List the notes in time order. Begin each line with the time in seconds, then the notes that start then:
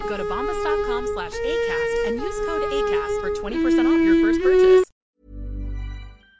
0.00 G#4
1.32 A#4
2.18 G#4
3.53 E4
4.40 F#4